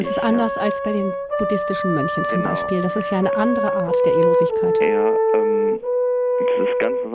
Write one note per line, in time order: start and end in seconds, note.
0.03 1.30 C#5
1.30 3.21 D5
3.21 3.86 C#5
3.88 4.49 B4
4.49 5.78 A4
5.82 7.10 B4